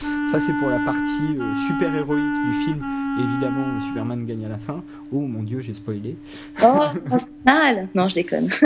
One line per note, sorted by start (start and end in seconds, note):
0.01 1.36 D4
1.36 2.05 C#4
2.07 2.76 D4
2.77 4.14 C#4
4.14 8.59 D4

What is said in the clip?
Ça, c'est pour la partie super héroïque du film. Évidemment, Superman gagne à la fin. Oh mon dieu, j'ai spoilé. Oh, mal Non, je déconne.